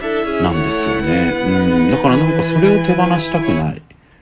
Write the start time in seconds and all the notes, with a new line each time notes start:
0.00 D4 E4 A4 E5
0.24 C#4 G#4
0.50 A3 C#5 F#5
1.01 B3 B4
1.55 D#4
2.06 E3 E4 G#5
3.15 E4
3.42 C#5